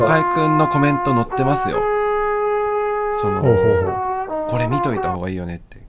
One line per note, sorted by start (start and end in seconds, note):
0.00 1.27 F4
1.31 1.72 F#4
1.72 3.43 G#4
3.43 3.86 A#4
3.86 4.29 F#4
4.29 4.70 D#4
4.70 4.91 F4
4.95 5.15 F#4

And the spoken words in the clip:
中居くんのコメント載ってますよ。そー、のほうほうほこれ見といた方がいいよねって。